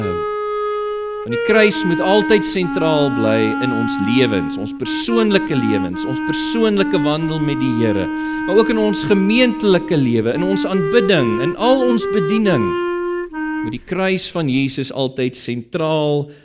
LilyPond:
\new Staff \with { instrumentName = "clarinet" } { \time 4/4 \tempo 4 = 140 gis'2. ais'4 | dis'2 cis'2~ | cis'2.~ cis'16 dis'8 f'16~ | f'16 dis'8 cis'4 dis'2 d'16~ |
d'8. dis'2.~ dis'16~ | dis'1 | d'4 g'4 f'4 dis'8 f'8 | g'4 f'2 dis'4 | }